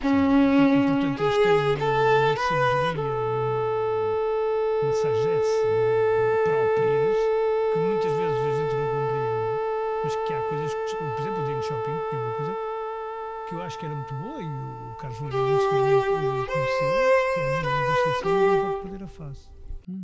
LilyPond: \new Staff \with { instrumentName = "violin" } { \time 4/4 \tempo 4 = 102 cis'2 gis'4 a'4 | b'4 a'2.~ | a'1~ | a'1~ |
a'1~ | a'1~ | a'2 g'2 | c''2 b'4 g'4 | }